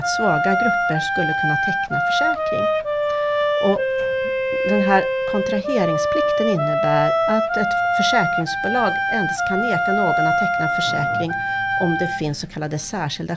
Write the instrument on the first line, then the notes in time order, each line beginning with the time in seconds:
clarinet
0.00 F5
0.93 G5
1.89 F5
2.35 D#5
2.84 D5
3.75 C5
5.63 D5
6.56 E5
7.48 F5
8.45 G5
9.36 F5
11.27 G5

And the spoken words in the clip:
att svaga grupper skulle kunna teckna försäkring. Och den här kontraheringsplikten innebär att ett försäkringsbolag endast kan neka någon att teckna försäkring om det finns så kallade särskilda